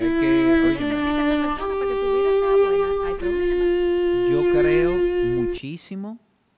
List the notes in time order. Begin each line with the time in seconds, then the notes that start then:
0.00 E4
0.79 D4
1.59 G4
3.20 F4